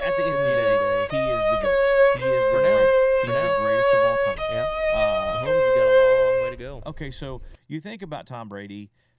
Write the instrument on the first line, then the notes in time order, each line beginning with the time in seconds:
violin
0.00 C#5
1.10 D#5
1.63 C#5
2.20 C5
3.27 C#5
4.37 D#5
5.45 C5